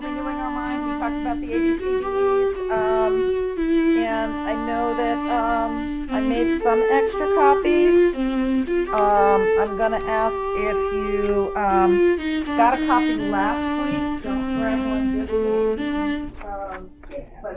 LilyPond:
\new Staff \with { instrumentName = "viola" } { \time 4/4 \tempo 4 = 118 d'2. e'8 fis'8 | g'4 fis'2 e'4 | d'1 | c'8 e'8 a'4 g'4 f'4 |
c'4 f'8 g'8 a'4 g'4~ | g'2. f'4 | dis'8 d'8 dis'4 d'2 | c'2 a4 d'4 | }